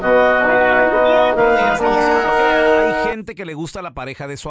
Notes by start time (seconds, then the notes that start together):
0.00 B2 B3 F#4 D#5
0.43 D#4 B4
0.89 B3 D#5
1.34 A#3 B4 F5
1.60 G#3
1.77 A#3 D4 A#4 F#5
2.23 D#3 D#4